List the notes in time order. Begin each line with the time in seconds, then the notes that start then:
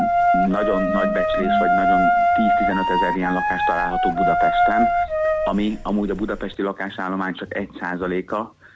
0.00 F5
0.49 D#5
1.42 F5
2.70 A#5
3.21 G#5
3.89 F#5
4.14 F5
5.08 D#5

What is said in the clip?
nagyon nagy becslés, vagy nagyon 10-15 ezer ilyen lakás található Budapesten, ami amúgy a budapesti lakásállomány csak 1 százaléka,